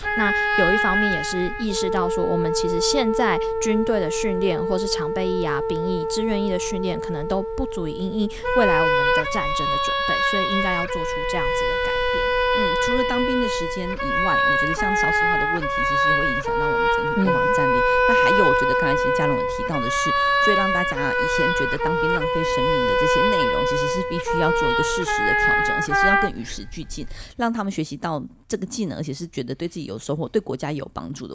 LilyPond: \new Staff \with { instrumentName = "oboe" } { \time 4/4 \tempo 4 = 73 gis'2 a'2~ | a'1~ | a'2~ a'16 b'4 cis''8.~ | cis''4~ cis''16 b'2~ b'8.~ |
b'4 cis''4 gis'4 cis''4 | ais'4 b'2. | cis''4. b'4 ais'8 b'4~ | b'4. ais'4 gis'4 g'8 | }